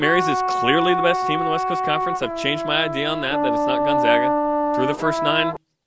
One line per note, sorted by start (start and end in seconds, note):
0.00 2.21 F#4
2.21 3.30 E4
3.30 4.97 D4
4.99 5.55 E4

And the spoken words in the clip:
Mary's is clearly the best team in the West Coast Conference. I've changed my idea on that. That it's not Gonzaga through the first nine.